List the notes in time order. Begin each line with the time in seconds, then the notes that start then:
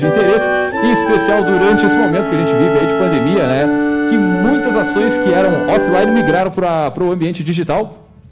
0.00 B3 G4 D5 G5
0.36 F#4
0.70 C#4 E4 A4 A5
1.05 G5
1.40 D4 F#5
2.12 A3 C#4 E5
3.56 D4 F#5
4.29 C#4
4.97 B3 B4
5.71 G3 G5